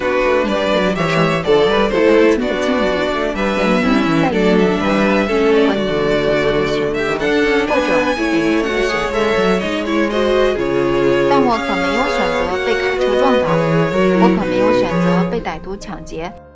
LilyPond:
<<
  \new Staff \with { instrumentName = "violin" } { \time 4/4 \tempo 4 = 125 b'4 d''4 e''4 a'8 b'8 | c''4 d''2 e''4~ | e''4 d''8 e''2 d''8~ | d''2~ d''8 e''8 fis''4 |
gis''2 fis''4 e''4 | dis''8 cis''8 dis''4 cis''2 | f''2 fis''4 dis''4 | cis''2 b'4 cis''4 | }
  \new Staff \with { instrumentName = "violin" } { \time 4/4 fis'4 b'4 cis''4 d''4 | a'4 fis'2 b'4 | e'4 a'4 b'4 a'4 | fis'2~ fis'8 g'8 a'4 |
b'4 cis''2.~ | cis''4 c''4 gis'2 | cis''2. b'4~ | b'4 ais'4 b'2 | }
  \new Staff \with { instrumentName = "viola" } { \time 4/4 d'2 g'4 a'4 | e'4 d'2. | cis'4 d'2 cis'4 | a2. d'4~ |
d'4 e'4 fis'8 gis'8 a'4 | dis'8 e'8 fis'4 f'2 | gis'2 fis'2 | gis'4 fis'8 e'8 dis'4 gis'4 | }
  \new Staff \with { instrumentName = "cello" } { \time 4/4 b8 a8 g8 fis8 e4 d8 g8 | a4 b4. a8 g8 fis8 | g8 e8 fis4 g4 a4 | d2. d'8 cis'8 |
b4 a2 gis8 fis8 | gis2 cis2 | cis'4 b4 ais4 b4 | e4 fis4 b,4 f4 | }
>>